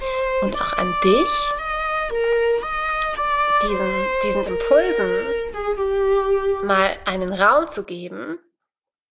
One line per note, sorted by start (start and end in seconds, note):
0.00 0.53 C5
0.54 1.58 D5
1.58 2.10 D#5
2.10 2.62 A#4
2.62 3.15 D#5
3.16 3.67 D5
3.67 4.46 C5
4.48 5.53 A#4
5.53 5.76 G#4
5.76 6.82 G4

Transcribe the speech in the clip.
und auch an dich, diesen, diesen Impulsen mal einen Raum zu geben